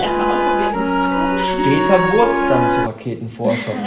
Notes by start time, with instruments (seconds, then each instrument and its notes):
0.00 bassoon G#3, clarinet F4, oboe B4, flute G#5
0.71 bassoon F#3, clarinet C#4, oboe A#4, flute A#5
1.10 oboe B4
1.43 clarinet F#4, oboe C#5
2.17 bassoon C#4, clarinet F4, flute G#5
2.51 oboe B4